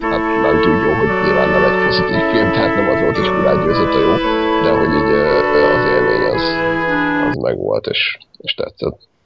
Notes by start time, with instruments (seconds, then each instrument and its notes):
0.00 bassoon A3, clarinet E4, oboe A4, flute C#5
1.05 bassoon F#3, clarinet F#4, flute D5
2.07 bassoon C#3, clarinet E4, flute E5
3.13 bassoon F#3, clarinet F#4, flute D5
3.64 bassoon G#3, clarinet E4, oboe B4
4.21 bassoon A3, flute C#5
4.74 oboe A4
5.24 bassoon D3, clarinet F#4, flute B4
6.31 bassoon E3, clarinet E4, oboe G#4
6.86 clarinet D4